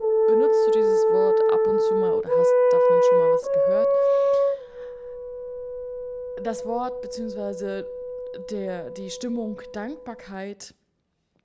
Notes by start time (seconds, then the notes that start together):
0.00 A4
2.27 B4
3.42 C#5
4.57 B4